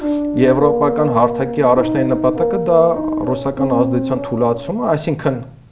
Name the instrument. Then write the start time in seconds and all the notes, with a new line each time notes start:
tuba
0.00 D4
0.57 A#3
1.76 D#4
2.35 A#3
2.95 D#4
3.22 C#4
3.56 C4
4.13 C#4